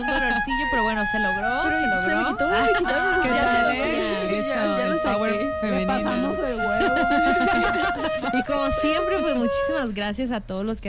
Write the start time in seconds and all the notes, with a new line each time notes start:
0.00 G#5
0.47 A#5
0.94 G#5
1.41 F#5
2.35 F5
2.82 F#5
3.28 F5
3.76 D#5
6.56 F5
7.96 D#5
8.23 F5
8.32 F#5
8.46 D#5
9.39 C#5